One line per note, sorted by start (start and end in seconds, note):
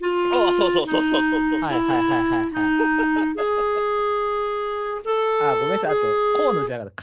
0.00 0.83 F4
0.84 1.67 D#4
1.69 2.51 E4
2.51 3.34 D#4
3.34 5.01 G#4
5.04 5.86 A4
5.86 6.69 G#4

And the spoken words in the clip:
ああ、そうそうそうそうそうそう。はいはいはいはいはい。あ、ごめんなさい。あと、河野じゃなかった。